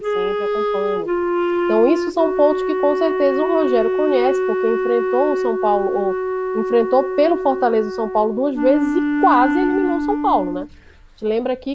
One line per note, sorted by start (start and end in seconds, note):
0.00 1.05 G#4
1.05 2.12 F4
2.13 8.53 F#4
8.53 10.68 D4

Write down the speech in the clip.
sempre acompanha. Então, isso são pontos que com certeza o Rogério conhece, porque enfrentou o São Paulo, ou enfrentou pelo Fortaleza o São Paulo duas vezes e quase eliminou o São Paulo, né? A gente lembra aqui